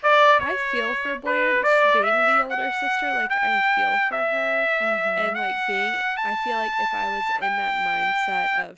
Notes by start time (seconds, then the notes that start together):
0.02 D5
0.39 C#5
1.25 B4
1.63 D5
2.03 E5
2.49 F#5
3.29 G5
4.11 E5
5.34 F#5
6.16 A5
7.41 G5